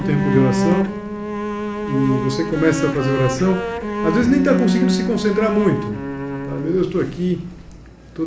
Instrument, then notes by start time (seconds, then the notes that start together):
cello
0.00 G3
0.86 G#3
2.53 C#4
2.96 C4
3.40 A#3
3.81 G#3
4.27 F#3
5.11 G#3
5.92 C#3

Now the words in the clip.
tempo de oração e você começa a fazer oração, às vezes nem está conseguindo se concentrar muito. Tá? Meu Deus, estou aqui, estou